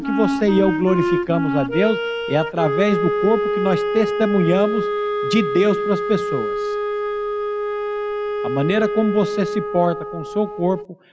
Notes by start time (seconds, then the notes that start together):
0.00 C#4
0.44 D#4
0.83 F4
1.27 C#4
1.69 A#4
2.55 G#4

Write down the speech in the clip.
que você e eu glorificamos a Deus, é através do corpo que nós testemunhamos de Deus para as pessoas. A maneira como você se porta com o seu corpo,